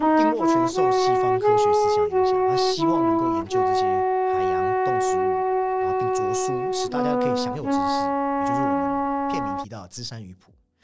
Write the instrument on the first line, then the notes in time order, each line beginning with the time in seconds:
saxophone
0.00 D#4
0.36 E4
0.71 F#4
1.39 G#4
2.08 F#4
2.74 E4
3.46 F#4
6.88 B3
7.59 C#4